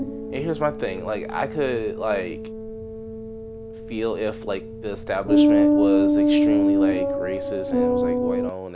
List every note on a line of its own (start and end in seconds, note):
0.00 5.27 A3
5.27 6.90 D4
6.90 7.71 C#4
7.71 8.49 B3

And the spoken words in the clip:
and here's my thing like I could like feel if like the establishment was extremely like racist and it was like white owned